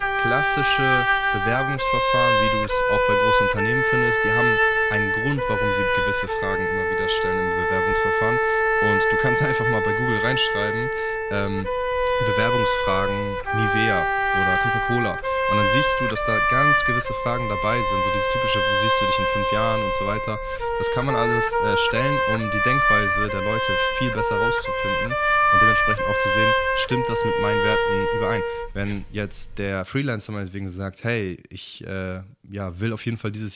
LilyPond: \new Staff \with { instrumentName = "oboe" } { \time 4/4 \tempo 4 = 67 g'2 c''4 b'4 | a'2 b'4 a'4~ | a'1~ | a'4 b'2 g'4~ |
g'4 c''4 d''4 c''4~ | c''2. ais'8 a'8 | ais'8 c''8 d''4 c''4 ais'8 c''8 | d''4 c''4 ais'2 | }